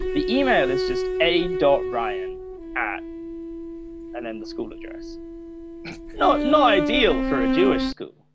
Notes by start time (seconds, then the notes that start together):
0.00 F#4
2.56 E4
6.19 D4
7.07 C4